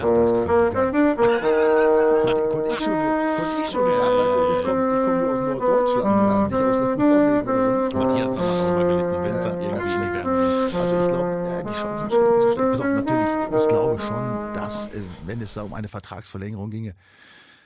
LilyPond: \new Staff \with { instrumentName = "bassoon" } { \time 4/4 \tempo 4 = 129 ais,4 ais8 c'8 d'8 ais8 dis4~ | dis2 dis'2 | b2 c'2 | b4 g4 c'4 d'4 |
c'4 c4 f2~ | f4 f'4 c'4 f4~ | f4 gis4 ais4 c'8 cis'8 | dis'4 dis4 gis2 | }